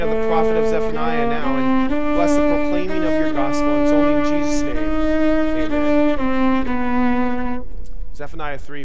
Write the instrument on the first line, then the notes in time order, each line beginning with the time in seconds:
viola
0.00 A3
0.94 A#3
1.42 C4
1.89 D4
2.88 D#4
3.33 D4
4.74 D#4
5.69 D4
6.17 C4
6.65 B3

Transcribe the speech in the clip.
of the prophet of Zephaniah now, and bless the proclaiming of your gospel. And it's only in Jesus' name, amen. Zephaniah 3